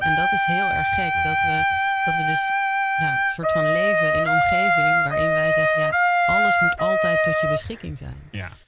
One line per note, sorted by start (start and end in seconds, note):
0.00 3.38 G5
3.42 4.25 D#5
4.25 5.10 F5
5.10 5.91 D#5
5.91 6.76 F5
6.78 7.62 D#5